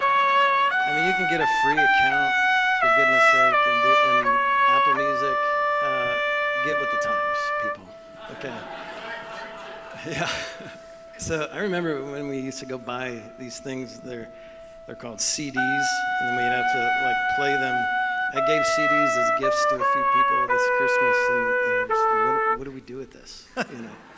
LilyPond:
\new Staff \with { instrumentName = "trumpet" } { \time 4/4 \tempo 4 = 85 cis''4 fis''4 a''8 g''8 fis''4 | e''4 d''4 cis''4 d''4~ | d''2. e''4~ | e''1~ |
e''1~ | e''2 fis''2~ | fis''2 e''4. d''8 | cis''4 b'2 a'4 | }